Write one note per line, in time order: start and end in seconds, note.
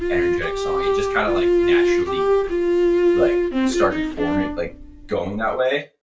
0.00 0.41 F4
0.42 1.24 G4
1.26 2.06 F4
2.06 2.47 G4
2.49 3.51 F4
3.51 3.72 C4
3.73 3.91 F4
3.91 4.11 D#4
4.18 4.59 D4